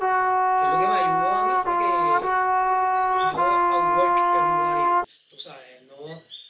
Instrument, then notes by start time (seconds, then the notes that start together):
trombone
0.00 F#4
1.65 F4
2.21 F#4
3.36 F4